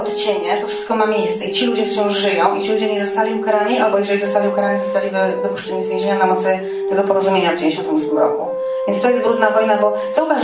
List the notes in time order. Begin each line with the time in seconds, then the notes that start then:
0.00 G#4
0.95 A4
1.43 G4
4.22 C5
5.13 B4
5.64 A4
6.58 G4
7.48 F4
7.73 G4
7.98 A4
8.43 C5